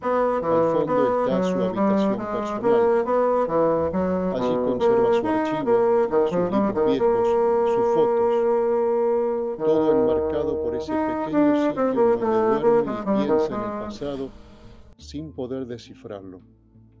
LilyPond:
\new Staff \with { instrumentName = "bassoon" } { \time 4/4 \tempo 4 = 138 b4 e4 b4 fis4 | g4 gis4 ais4 b4 | e4 fis4 b,4 ais4 | dis'4 ais4 dis8 f8 g8 dis8 |
ais1~ | ais2 dis2~ | dis4 dis'4 d'4 c'8 ais8 | a4 ais8 gis8 g8 dis8 gis4 | }